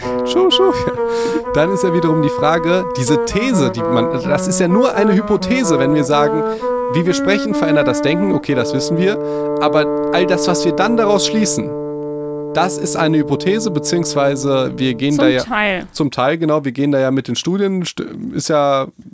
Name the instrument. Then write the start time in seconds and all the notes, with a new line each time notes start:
bassoon
0.01 B2
0.48 B3
0.95 A#3
1.42 B3
3.05 A#3
3.29 G#3
3.50 F#3
3.75 E3
4.22 F#3
4.67 B3
4.92 A3
5.17 G#3
5.39 F#3
5.60 E3
6.09 A3
6.59 B3
7.03 C#4
7.48 D4
8.47 D3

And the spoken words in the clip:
schuh, schuh, ja. Dann ist ja wiederum die Frage, diese These, die man, das ist ja nur eine Hypothese, wenn wir sagen, wie wir sprechen, verändert das Denken, okay, das wissen wir, aber all das, was wir dann daraus schließen, das ist eine Hypothese, beziehungsweise wir gehen Zum da ja Teil. zum Teil, genau, wir gehen da ja mit den Studien, st- ist ja,